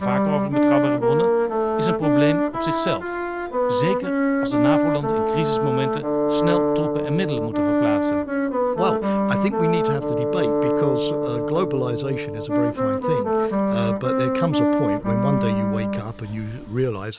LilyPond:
\new Staff \with { instrumentName = "bassoon" } { \time 4/4 \tempo 4 = 120 g4 d'4 ais4 a4 | d'4 e'4 f'4 b4 | cis'4 d'4 a2 | d2. d'4~ |
d'8 cis'8 b8 a8 g4 a4 | d1~ | d4 d'8 c'8 b8 a8 g4 | c'4 d'4 g2 | }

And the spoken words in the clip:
vaker over in betrouwbare bronnen, is een probleem op zichzelf. Zeker als de NAVO-landen in crisismomenten snel troepen en middelen moeten verplaatsen. Well, I think we need to have the debate because uh, globalization is a very fine thing. Uh, but there comes a point when one day you wake up and you realize